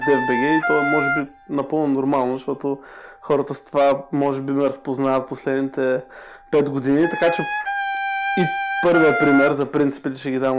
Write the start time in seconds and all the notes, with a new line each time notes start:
0.00 A5
0.61 F5
1.24 G5
7.01 G#5
7.64 G5
8.92 F5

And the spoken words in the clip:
DFBG и то е може би напълно нормално, защото хората с това може би ме разпознават последните 5 години, така че и първият пример за принципите ще ги дам